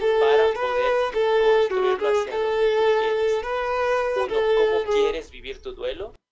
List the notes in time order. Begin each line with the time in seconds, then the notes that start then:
0.00 A4
0.55 B4
1.14 A4
1.70 F#4
1.99 G#4
2.30 A4
3.42 B4
4.28 A4
4.85 G#4